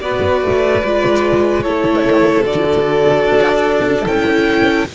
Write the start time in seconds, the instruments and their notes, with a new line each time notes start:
0.00 cello B3, viola F#4, violin B4 D5
0.42 cello A3
0.84 cello G#3, viola F4
1.62 cello A3, viola E4, violin A4 C#5
2.43 cello D3, viola F#4, violin D5
3.24 cello D4
4.06 cello C#4, viola E4, violin G5